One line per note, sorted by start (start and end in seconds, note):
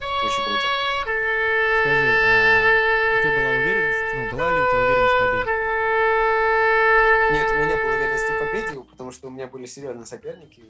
0.00 1.06 C#5
1.06 4.33 A4
4.37 5.45 B4
5.45 8.73 A4